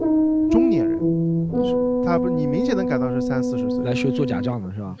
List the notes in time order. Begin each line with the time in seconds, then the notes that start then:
0.00 D#4
0.49 E4
0.98 E3
1.53 B3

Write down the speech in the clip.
中年人，是他不，你明显能感到是三四十岁来学做假账的是吧？